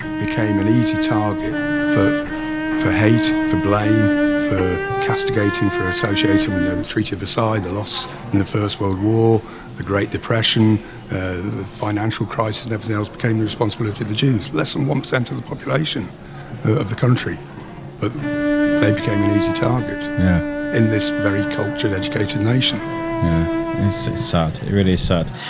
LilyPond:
\new Staff \with { instrumentName = "cello" } { \time 4/4 \tempo 4 = 79 dis'2 d'4 dis'4~ | dis'4 d'4 g'4 f'4 | dis'8 d'8 f'2.~ | f'1~ |
f'1~ | f'1 | d'4 e'4 d'2~ | d'2 e'2 | }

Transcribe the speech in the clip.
became an easy target for, for hate, for blame, for castigating, for associating with you know, the Treaty of Versailles, the loss in the First World War, the Great Depression, uh, the financial crisis, and everything else became the responsibility of the Jews. Less than 1% of the population uh, of the country. But they became an easy target Yeah. in this very cultured, educated nation. Yeah, it's, it's sad. It really is sad.